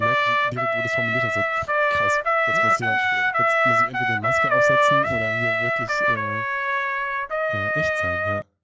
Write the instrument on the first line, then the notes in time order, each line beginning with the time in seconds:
trumpet
0.00 D5
0.56 E5
1.67 D5
2.24 E5
2.81 F#5
3.33 E5
3.93 F#5
4.23 E5
4.50 D5
5.03 E5
5.88 D5
6.16 C#5
7.30 D#5